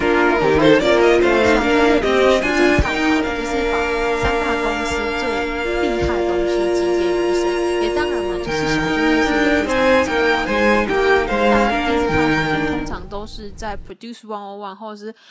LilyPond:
<<
  \new Staff \with { instrumentName = "violin" } { \time 4/4 \tempo 4 = 149 ais'4. c''8 d''8 dis''8 f''4~ | f''4 dis''4 gis''4 g''4 | f''1~ | f''1 |
ais''1~ | ais''4 g''2. | gis''4 g''4 gis''4 g''4 | f''2 g''2 | }
  \new Staff \with { instrumentName = "violin" } { \time 4/4 f'4 g'8 a'8 ais'4 c''4 | ais'4 g'4 f'4 ais'4~ | ais'1~ | ais'2 d''2~ |
d''1~ | d''4 ais'2. | c''4 ais'4 c''4 g'4 | c''4 ais'2. | }
  \new Staff \with { instrumentName = "viola" } { \time 4/4 d'4 dis'4 f'4. dis'8 | d'4 c'4 f'4 dis'4 | d'1~ | d'2 f'2~ |
f'1~ | f'4 dis'2.~ | dis'1~ | dis'4 d'4 dis'4 d'4 | }
  \new Staff \with { instrumentName = "cello" } { \time 4/4 ais4 dis4 ais4 a4 | ais4 c'4 d'4 dis'4 | ais1~ | ais1~ |
ais1~ | ais4 dis4 dis'4 d'4 | c'4 ais4 gis4 ais4 | gis4 ais4 dis2 | }
>>